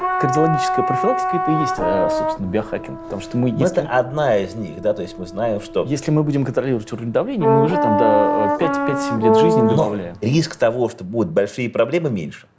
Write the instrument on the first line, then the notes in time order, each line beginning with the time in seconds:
trombone
0.00 F#4
1.80 D#4
2.36 E4
7.40 A3
7.70 D4
8.61 C#4
9.19 A3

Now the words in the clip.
кардиологическая профилактика это и есть, э, собственно, биохакинг. Потому что мы... Если... Это одна из них, да, то есть мы знаем, что... Если мы будем контролировать уровень давления, мы уже там до 5-7 э, лет жизни добавляем. Но риск того, что будут большие проблемы, меньше.